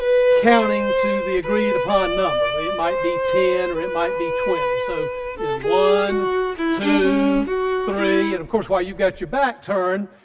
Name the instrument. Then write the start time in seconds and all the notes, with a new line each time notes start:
violin
0.00 B4
0.45 C5
1.43 B4
1.88 D5
2.82 C5
3.74 B4
5.36 A4
5.62 G#4
6.08 F#4
6.58 E4
6.82 D4
7.03 C#4
7.46 F#4
7.97 E4